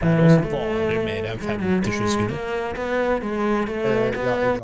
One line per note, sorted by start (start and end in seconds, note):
0.02 0.43 E3
0.43 1.34 A3
1.40 1.59 G#3
1.59 1.82 F#3
1.84 2.29 G#3
2.29 2.75 A#3
2.76 3.21 B3
3.21 3.67 G#3
3.67 4.12 A3
4.15 4.59 B3